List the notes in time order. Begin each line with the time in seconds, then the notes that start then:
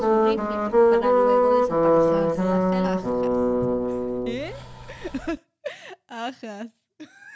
0.00 A3
0.37 G#3
0.71 A#3
1.01 B3
1.68 E3
2.36 F#3
3.01 B2